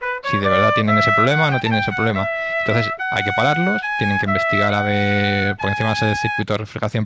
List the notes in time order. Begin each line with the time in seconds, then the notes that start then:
0.01 B4
0.23 C#5
0.43 D5
0.86 E5
1.29 F#5
1.51 G5
1.64 A5
1.71 G5
1.91 F#5
2.14 E5
2.98 F#5
3.82 G#5
4.26 E5
4.69 F#5
5.58 G#5